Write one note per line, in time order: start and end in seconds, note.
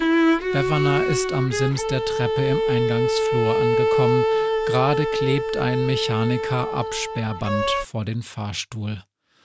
0.00 0.40 E4
0.40 1.49 F#4
1.49 1.71 G#4
1.76 7.41 A4
7.44 7.85 C#5